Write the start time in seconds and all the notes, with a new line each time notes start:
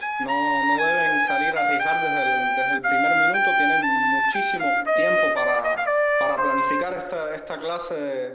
0.00 G#5
0.28 A#5
0.78 G#5
1.28 G5
1.56 F5
1.79 G5
2.82 F5
3.33 G5
3.82 A5
4.33 G5
4.59 F5
4.85 D#5
5.35 D5
5.63 D#5
5.77 F5
5.86 D5
6.37 C5